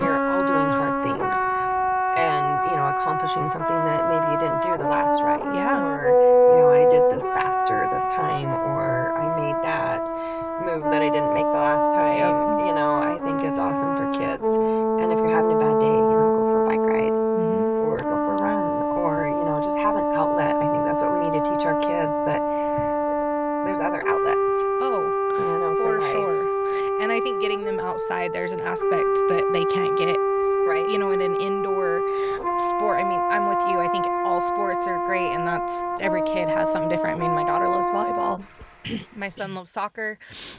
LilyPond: \new Staff \with { instrumentName = "trombone" } { \time 4/4 \tempo 4 = 50 cis'4 fis'2 e'4 | d'8 cis'8 b4 fis'4 e'4~ | e'4 d'2 cis'4 | a2. d'4~ |
d'1 | g'2. a'4 | g'2. f'4~ | f'2 dis'4 f'4 | }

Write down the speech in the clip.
you're all doing hard things and you know accomplishing something that maybe you didn't do the last ride Yeah. or you know i did this faster this time or i made that move that i didn't make the last time you know i think it's awesome for kids and if you're having a bad day you know go for a bike ride Mm-hmm. or go for a run or you know just have an outlet. I think that's what we need to teach our kids that there's other outlets oh you know for life. sure. And i think getting them outside there's an aspect that they can't get right. you know in an indoor sport. I mean i'm with you. I think all sports are great and that's every kid has something different. I mean my daughter loves volleyball. My son loves soccer